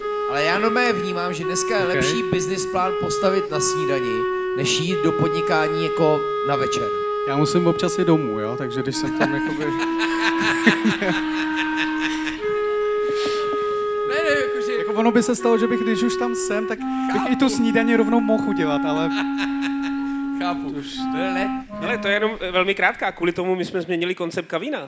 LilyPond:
\new Staff \with { instrumentName = "clarinet" } { \time 4/4 \tempo 4 = 86 gis'2 fis'2 | gis'4 fis'2 gis'4~ | gis'1~ | gis'8. dis'4 e'2 dis'16~ |
dis'4.~ dis'16 gis'2~ gis'16~ | gis'2 fis'2 | c'4 cis'2.~ | cis'2 c'4 gis4 | }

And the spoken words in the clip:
Ale já normálně vnímám, že dneska je Ok. lepší business plán postavit na snídani, než jít do podnikání jako na večer. Já musím občas i domů, jo, takže když jsem tam jakoby... Ne, ne, jakože... Jako ono by se stalo, že bych, když už tam jsem, tak bych i tu snídaně rovnou mohl udělat, ale Chápu. Ne, ne. Ale to je jenom eh, velmi krátká. Kvůli tomu my jsme změnili koncept kavína.